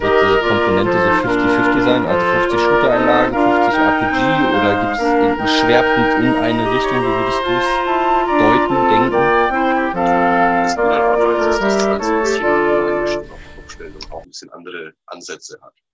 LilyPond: <<
  \new Staff \with { instrumentName = "flute" } { \time 4/4 \tempo 4 = 145 dis''4 d''4 c''4 ais'4~ | ais'4 c''4 d''4 dis''4 | f''4 g''2 f''4~ | f''4 g''2 ais''4~ |
ais''2 a''8 ais''8 a''4 | ais''4 a''4 g''2 | f''2 d''2 | e''4 cis''4 d''2 | }
  \new Staff \with { instrumentName = "oboe" } { \time 4/4 ais'2 a'4 f'4~ | f'4 a'4 ais'4 a'4 | ais'2 c''2 | ais'1 |
dis''8 cis''8 c''2. | d''4 a'4 d''4 c''8 g'8 | a'2 f'4 ais'4~ | ais'4 a'2. | }
  \new Staff \with { instrumentName = "clarinet" } { \time 4/4 g'4 f'4. dis'8 d'4~ | d'4 f'2 dis'4 | f'4 dis'2. | d'4 dis'2. |
g'2 f'2~ | f'2. e'4 | c'2 ais4 f'4 | g'4 e'8 g'8 f'2 | }
  \new Staff \with { instrumentName = "bassoon" } { \time 4/4 dis4 ais4 f4 ais,4~ | ais,4 f4 ais4 c'4 | d'4 dis'4 c'4 gis4 | ais4 dis2 dis'4~ |
dis'4 e'4 f'4 e'4 | d'4 c'4 ais4 c'4 | f2 ais4. a8 | g4 a4 d2 | }
>>